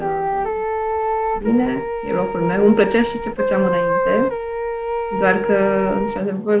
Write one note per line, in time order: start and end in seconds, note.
0.00 0.45 G4
0.45 1.40 A4
1.44 3.34 A#4
3.37 4.29 C5
4.29 6.20 A#4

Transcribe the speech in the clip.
uh, bine, e locul meu. Îmi plăcea și ce făceam înainte, doar că, într-adevăr,